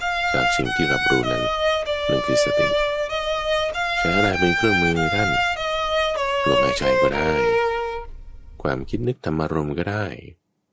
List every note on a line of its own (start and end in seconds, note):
0.00 0.62 F5
0.65 1.23 F#5
1.23 1.84 D#5
1.85 3.09 D5
3.09 3.71 D#5
3.74 4.32 F5
4.32 4.94 G5
4.96 5.56 F5
5.56 6.16 D#5
6.16 6.78 C#5
6.80 7.11 C5
7.12 8.04 A#4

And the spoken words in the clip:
จากสิ่งที่รับรู้นั้นหนั่นคือสติใช้อะไรเป็นเครื่องมือท่านลมหายใจก็ได้ความคิดนึกธรรมารมก็ได้